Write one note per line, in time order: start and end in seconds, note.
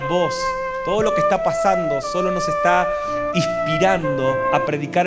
0.00 0.98 C5
0.99 1.33 D5
1.35 2.02 E5
2.02 3.32 D5
3.32 3.99 E5
4.02 4.68 C5